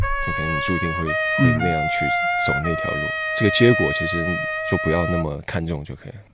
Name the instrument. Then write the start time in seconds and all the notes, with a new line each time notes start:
trumpet
0.01 C#5
1.05 D#5
1.59 F5
2.63 D#5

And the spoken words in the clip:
就可能你注定会会嗯那样去走那条路。这个结果其实就不要那么看重就可以了。